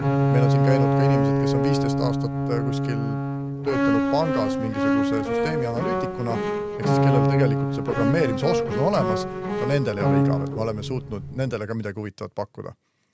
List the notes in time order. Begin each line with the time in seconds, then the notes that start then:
0.00 C#3
3.70 C#4
4.20 C4
4.72 C#4
5.25 A#3
5.79 F#3
6.33 G#3
6.84 C#3
7.92 C#4
8.16 C4
8.41 A#3
8.69 G#3
8.95 F#3
9.48 G#3
10.00 C#3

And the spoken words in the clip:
et meil on siin käinud ka inimesed, kes on viisteist aastat äh, kuskil töötanud pangas mingisuguse süsteemi analüütikuna, ehk siis kellel tegelikult see programmeerimise oskus on olemas, ka nendel ei ole igav, et me oleme suutnud nendele ka midagi huvitavat pakkuda.